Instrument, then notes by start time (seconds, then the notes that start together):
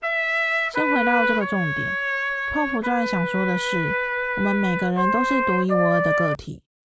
trumpet
0.02 E5
0.74 B4
1.40 C#5
2.82 B4
4.96 C5
5.69 D5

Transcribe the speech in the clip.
先回到这个重点，泡芙传想说的是，我们每个人都是独一无二的个体。